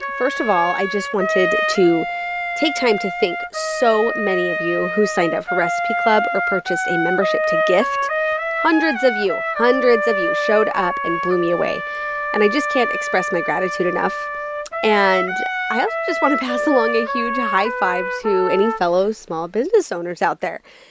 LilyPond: \new Staff \with { instrumentName = "trumpet" } { \time 4/4 \tempo 4 = 102 cis''2 dis''4 f''4~ | f''2 dis''2~ | dis''4~ dis''16 f''2 fis''8.~ | fis''16 dis''4 cis''8 dis''8 e''8 gis''8 fis''8 e''16~ |
e''16 d''2 cis''4 d''8.~ | d''1~ | d''4 e''4 fis''4 e''4 | d''4 cis''4 b'4 a'4 | }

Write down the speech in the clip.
First of all, I just wanted to take time to thank so many of you who signed up for Recipe Club or purchased a membership to gift. Hundreds of you, hundreds of you showed up and blew me away. And I just can't express my gratitude enough. And I also just want to pass along a huge high five to any fellow small business owners out there.